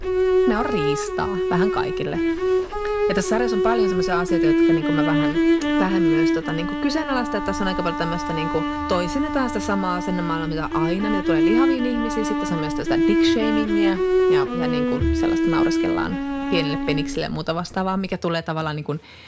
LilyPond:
\new Staff \with { instrumentName = "viola" } { \time 4/4 \tempo 4 = 112 fis'4 gis'4 fis'2 | e'8 fis'8 gis'4 fis'2 | e'4 d'4 e'8 d'8 e'4 | d'1~ |
d'1 | e'8 d'8 e'4 d'2 | e'4 d'8 e'8 fis'4 b4 | e'2 cis'2 | }